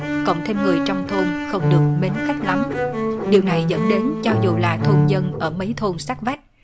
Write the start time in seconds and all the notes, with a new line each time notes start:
0.00 D4
0.54 C#4
1.09 D4
1.60 D3
2.14 D4
2.44 C#4
2.72 B3
2.92 A3
3.22 G3
3.47 E3
3.75 A3
4.30 A2
4.81 D3